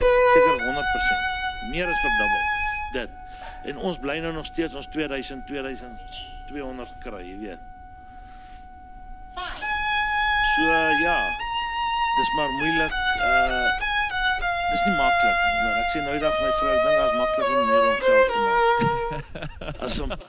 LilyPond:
\new Staff \with { instrumentName = "violin" } { \time 4/4 \tempo 4 = 100 b'4 fis''2 gis''4~ | gis''4 fis''2.~ | fis''1~ | fis''1 |
gis''2. ais''4~ | ais''4 gis''8 fis''8 f''8 fis''8 gis''8 fis''8 | f''2. dis''4~ | dis''4 cis''4 c''8 ais'4. | }